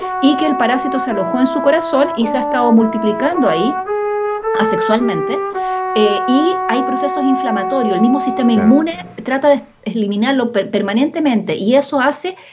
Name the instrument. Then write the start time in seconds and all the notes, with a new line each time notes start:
trombone
0.00 F#4
1.10 E4
2.22 D4
2.76 E4
3.33 F#4
3.85 G#4
4.42 A4
4.98 G4
5.54 F#4